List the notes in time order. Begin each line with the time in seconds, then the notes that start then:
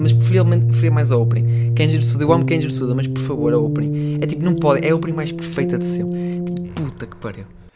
0.00 A#2
2.26 C3
3.33 D3
4.44 E3
5.55 F3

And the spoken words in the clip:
Mas preferivelmente preferia mais a opening. Kenji Suda, eu amo Kenji Suda, mas por favor, a opening. É tipo, não pode. É a opening mais perfeita de sempre. Tipo, puta que pariu.